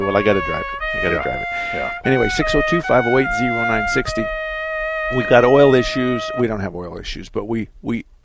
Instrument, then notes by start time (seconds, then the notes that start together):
trumpet
0.00 C#5
0.79 D#5
1.20 F5
2.03 F#5
2.40 D#5
2.83 F#5
3.23 F5
4.04 D#5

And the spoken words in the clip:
Well, I got to drive it. I got to Yeah. drive it. Yeah. Anyway, 602-508-0960. We've got oil issues. We don't have oil issues, but we we